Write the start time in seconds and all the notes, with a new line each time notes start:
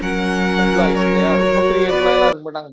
0.00 F#3 C#4 A#4 F#5
0.94 C#5
1.39 F#4
1.88 B3 B4 D5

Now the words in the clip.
employees இல்லையா ரொம்ப பெரிய எம்ப்ளாயெல்லாம் இருக்க மாட்டாங்க.